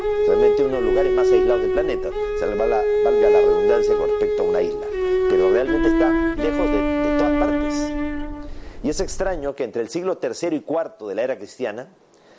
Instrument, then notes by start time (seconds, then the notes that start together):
viola
0.00 G#4
0.70 F#4
2.11 G#4
4.92 F#4
5.66 E4
6.36 D4